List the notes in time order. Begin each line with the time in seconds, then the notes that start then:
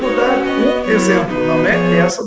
0.00 A#3 D#4 F#4 C#5
0.23 C#4
0.44 B3 D#5
0.65 B3
0.82 F#3 C#5
0.89 E4
1.05 A#3
1.26 B2 B3 D#4 B4
1.69 F3 G#4 C#5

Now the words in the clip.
vou dar um exemplo, não é essa